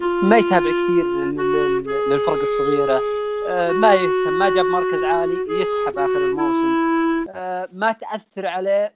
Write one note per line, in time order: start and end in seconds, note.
0.00 1.35 F4
1.35 1.80 F#4
1.84 3.65 G#4
3.65 5.45 F#4
5.45 5.91 G#4
5.93 6.35 F#4
6.35 7.26 E4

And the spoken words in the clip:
ما يتابع كثير لل- لل- للفرق الصغيرة. آه ما يهتم ما جاب مركز عالي يسحب آخر الموسم. آه ما تأثر عليه.